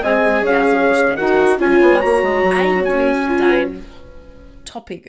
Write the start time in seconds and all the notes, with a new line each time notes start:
0.00 C4 G#4 D#5 G#5
0.41 C#4 C#5 F5
1.16 D#4 F#4 A#4 F#5
1.58 C#4 F4 C#5 G#5
1.81 B3
1.99 A#3 F#4 A#5
2.22 G#3
2.43 F#3
2.84 C#4 G#5
3.27 F4
3.48 B4